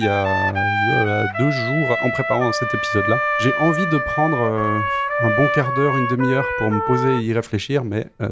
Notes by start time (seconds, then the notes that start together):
0.00 G5
0.25 A5
0.54 G5
1.05 F#5
1.33 E5
2.40 D5
4.55 C#5
5.09 D5
5.62 C#5
6.19 B4
6.70 A4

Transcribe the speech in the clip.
y a deux jours en préparant cet épisode-là. J'ai envie de prendre un bon quart d'heure, une demi-heure pour me poser et y réfléchir, mais euh,